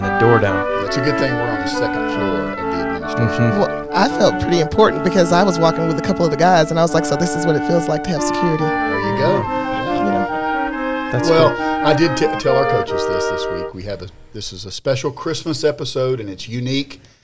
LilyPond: <<
  \new Staff \with { instrumentName = "flute" } { \time 4/4 \tempo 4 = 140 g'4 d''4 e''4 fis''4~ | fis''4 e''2 d''4~ | d''4 fis''2 e''4~ | e''1 |
fis''2. a''4 | g''8. b''16 ais''4 a''8 g''8 f''4 | g''4 gis''2 g''4 | gis''8 g''8 f''4 dis''2 | }
  \new Staff \with { instrumentName = "oboe" } { \time 4/4 g'4 fis'8 b'8 a'2 | b'2 a'8 g'8 fis'4~ | fis'4 a'2.~ | a'1~ |
a'2. d''4~ | d''2 c''4. ais'8~ | ais'4 c''4 ais'2 | dis''8 c''8 d''4 ais'2 | }
  \new Staff \with { instrumentName = "clarinet" } { \time 4/4 b8 c'8 d'8 g'8 fis'8 e'8 d'4~ | d'2 cis'4 a4~ | a4 d'2 cis'4~ | cis'1 |
d'2. f'4 | d'4 g'8 f'8 dis'4 f'4 | dis'2 f'4 dis'4~ | dis'4 ais'8 gis'8 g'2 | }
  \new Staff \with { instrumentName = "bassoon" } { \time 4/4 g8 a8 b4 cis'4 d'8 cis'8 | b8 a8 g4 a4 d4~ | d4. e8 fis8 d8 a4~ | a1 |
d2. d'4 | ais8 a8 g4 c'4 d'4 | dis'8 cis'8 c'4 d'4 dis'8 d'8 | c'8 gis8 ais4 dis2 | }
>>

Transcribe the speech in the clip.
the door down. Yeah, it's a good thing we're on the second floor of the administration Mm-hmm. Well, building. I felt pretty important because I was walking with a couple of the guys, and I was like, "So this is what it feels like to have security," There you go. Yeah. you know. That's Well, cool. I did t- tell our coaches this this week. We have a this is a special Christmas episode, and it's unique.